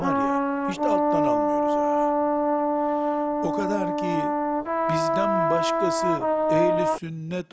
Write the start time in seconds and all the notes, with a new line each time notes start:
0.00 C#4
0.76 D4
4.65 E4
6.20 D#4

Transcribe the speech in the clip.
var ya, hiç de alttan almıyoruz ha. O kadar ki bizden başkası ehli sünnet